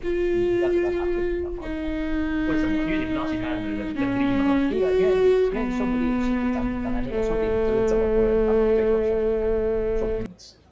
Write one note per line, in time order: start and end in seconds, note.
0.03 1.60 F4
1.60 3.95 D#4
3.95 4.72 C#4
4.72 5.51 F#4
5.53 7.11 B3
7.11 10.26 A3